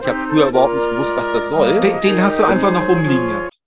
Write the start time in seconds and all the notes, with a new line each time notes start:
0.00 C4 D#4 G4 C5
0.28 A4
0.51 A#3 F4 A#4 D5
1.01 G#3
1.51 G3 A#3 D#5
1.75 F3
2.02 D#3 D#4 G#4
2.27 G4
2.50 G#3 G#4 C5
2.78 F#3
3.01 F3 F4 C#5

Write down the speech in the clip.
Ich habe früher überhaupt nicht gewusst, was das soll. Den, den hast du einfach noch rumliegen gehabt.